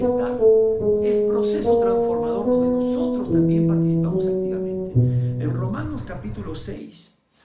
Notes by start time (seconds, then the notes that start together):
0.00 B3
0.38 A3
0.80 G#3
1.64 A#3
2.44 B3
3.29 E3
4.09 F#3
4.94 B2